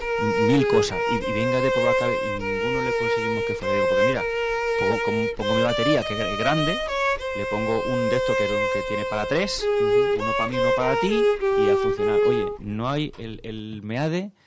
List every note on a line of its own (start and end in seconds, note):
0.00 0.58 A#4
0.58 0.88 G#4
0.91 1.20 A#4
1.20 2.39 C5
2.39 3.59 A#4
3.61 4.15 C5
4.15 5.35 A#4
5.41 5.68 C5
5.68 5.98 D5
6.01 6.88 D#5
6.88 7.18 C#5
7.18 9.58 C5
9.60 10.19 G#4
10.19 10.49 C#5
10.52 10.79 C5
10.79 11.09 A#4
11.09 11.39 G#4
11.39 11.96 G4
11.96 12.56 G#4